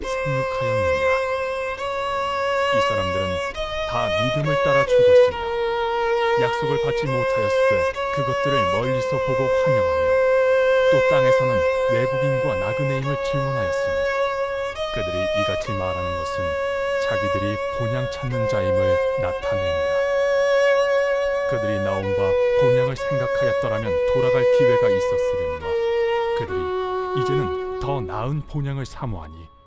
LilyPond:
\new Staff \with { instrumentName = "violin" } { \time 4/4 \tempo 4 = 68 c''2 cis''2 | dis''4 cis''8 b'8 ais'2 | c''4 cis''4 c''2~ | c''2~ c''8. cis''4~ cis''16~ |
cis''8. dis''4 cis''2~ cis''16~ | cis''8. c''4~ c''16 cis''2~ | cis''4 b'4 cis''4 b'4~ | b'4 ais'4 fis'2 | }